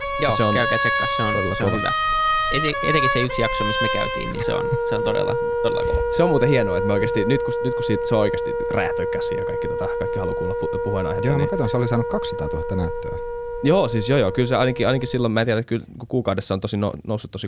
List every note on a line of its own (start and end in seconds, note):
0.00 1.64 C#5
1.66 2.72 D#5
2.72 3.26 C#5
3.29 4.34 C5
4.34 15.25 A#4